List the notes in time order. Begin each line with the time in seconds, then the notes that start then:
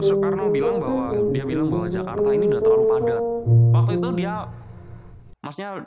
0.00 G3
0.39 G#3
0.61 A#3
0.85 C4
1.08 G#3
1.28 C#3
1.48 D#3
1.71 F3
1.91 F#3
2.14 G#3
2.60 A3
3.00 A#3
3.45 A#2
3.89 F3